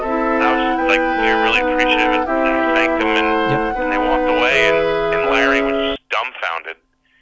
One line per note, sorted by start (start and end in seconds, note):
0.00 0.76 C4
0.00 0.74 A4
0.00 0.40 E5
0.07 1.55 E4
0.40 0.77 F#5
0.77 1.15 B3
0.77 1.88 B4
0.77 1.51 G5
1.15 1.51 A3
1.51 2.25 B3
1.51 2.25 D#4
1.51 2.26 F#5
1.89 2.25 A4
2.25 2.63 C4
2.25 3.73 E4
2.25 2.99 G4
2.25 3.00 E5
2.63 2.97 B3
2.97 3.71 A3
2.97 3.73 C5
2.97 4.49 F#5
3.74 4.49 B3
3.74 4.48 D#4
3.74 5.96 B4
4.48 5.22 E3
4.48 5.96 G#4
4.48 5.96 E5
5.22 5.96 C#4